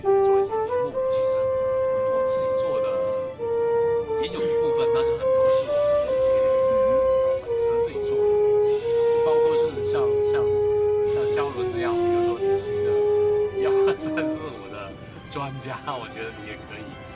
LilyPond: \new Staff \with { instrumentName = "horn" } { \time 4/4 \tempo 4 = 133 g'4 a'8 b'8 c''2~ | c''2.~ c''8 ais'8~ | ais'4 a'8 ais'2 c''8~ | c''8 d''4 c''2~ c''8~ |
c''8 ais'4 gis'2 ais'8~ | ais'4. gis'2~ gis'8~ | gis'4. fis'8 f'4. g'8 | gis'2 g'4 dis'4 | }